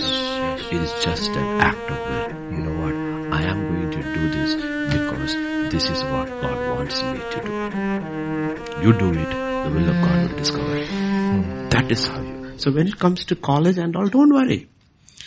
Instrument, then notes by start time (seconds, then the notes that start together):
cello
0.00 C4
0.61 A#3
1.18 G#3
1.72 A#3
2.30 D#3
4.02 D#4
4.58 D4
5.16 D#4
5.73 C4
6.28 B3
6.89 C4
7.16 A#3
7.43 G#3
7.72 G3
8.01 D#3
8.56 A#3
9.14 C4
9.71 F3
10.29 D3
10.89 G3
11.42 C3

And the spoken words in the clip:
Yes, yes. It is just an act of will. You know what? I am going to do this because this is what God wants me to do. You do it, the will of God will discover it. That is how you. So when it comes to college and all, don't worry.